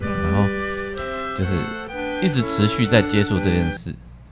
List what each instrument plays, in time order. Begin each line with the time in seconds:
0.00 double bass G3, clarinet G4 B4, oboe D5
0.93 double bass C4, clarinet C5, oboe E5
1.41 double bass A3, clarinet A4, oboe F#5
1.87 double bass B3, clarinet D4 B4, oboe G5
2.37 double bass C#4, clarinet E4 A4, oboe E5
2.83 clarinet D4, double bass D4, oboe F#5
3.31 double bass G3, clarinet B4, oboe G5